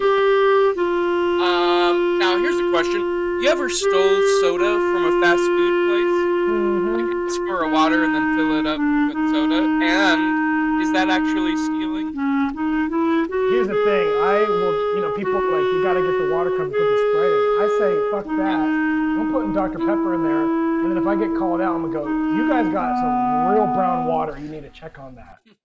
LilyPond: \new Staff \with { instrumentName = "clarinet" } { \time 4/4 \tempo 4 = 79 g'4 f'2.~ | f'4 g'4 f'2~ | f'2 dis'4. d'8 | dis'1 |
cis'8 dis'8 e'8 fis'8 gis'2 | fis'2 gis'2 | dis'2 e'2~ | e'4 dis'4 b2 | }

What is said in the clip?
Um, now here's a question: You ever stole soda from a fast food place? hmm Ask for a water and then fill it up with soda, and is that actually stealing? Here's the thing. I will, you know, people are like, you got to get the water cup and put the Sprite in. I say, fuck that. I'm putting Dr. Mm. Pepper in there. And then if I get called out, I'm going to go, you guys got some real brown water. You need to check on that.